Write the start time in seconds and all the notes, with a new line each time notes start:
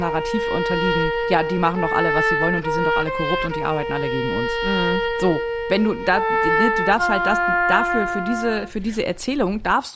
0.00 A#4
1.75 A4
2.63 A#4
3.06 C5
3.49 A#4
6.12 A4
6.97 F4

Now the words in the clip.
Narrativ unterliegen. Ja, die machen doch alle, was sie wollen und die sind doch alle korrupt und die arbeiten alle gegen uns. Mhm. So, wenn du da, ne, du darfst halt das dafür für diese für diese Erzählung darfst